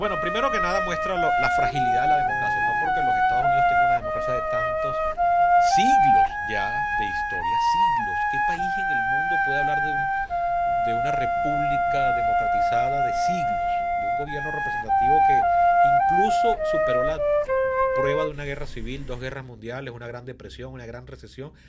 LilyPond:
\new Staff \with { instrumentName = "flute" } { \time 4/4 \tempo 4 = 105 dis''2 f''4 fis''4 | gis''4 fis''4 f''4 dis''4~ | dis''4 f''4 g''4 gis''4~ | gis''4 ais''4 gis''4 g''4~ |
g''2 f''2~ | f''1~ | f''4 gis''4 g''4 f''4 | g''8 f''8 dis''4 d''8 c''4. | }